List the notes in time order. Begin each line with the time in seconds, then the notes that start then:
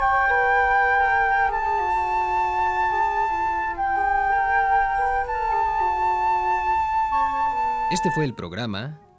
0.00 G5
1.51 A5
3.76 G5
5.26 A5